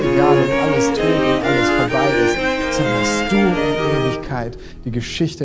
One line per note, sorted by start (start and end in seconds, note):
0.00 0.50 C#3
0.00 0.49 F4
0.00 0.48 G#4
0.00 0.94 C#5
0.48 0.98 A#3
0.48 0.96 C#4
0.48 0.95 A#4
0.95 1.41 C4
0.95 1.41 D#4
0.95 1.16 G#4
0.95 1.43 D#5
1.16 1.40 G4
1.41 1.88 D4
1.41 1.88 F4
1.41 1.64 A#4
1.41 1.89 F5
1.66 1.90 G#4
1.88 2.10 D#4
1.88 2.13 G4
1.88 2.35 A#4
1.88 2.82 G5
2.10 2.33 D4
2.10 2.36 F4
2.35 2.60 C4
2.35 3.30 D#4
2.35 3.29 C5
2.62 2.84 A#3
2.82 3.27 G#3
2.82 3.52 F5
3.27 3.74 A#3
3.27 3.78 D4
3.27 4.23 A#4
3.54 4.24 D#5
3.76 4.23 D#3
3.76 4.25 G4